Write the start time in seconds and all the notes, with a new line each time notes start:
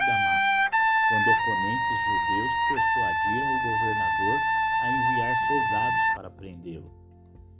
0.00 G5
0.72 A5
1.39 A#5
2.76 A5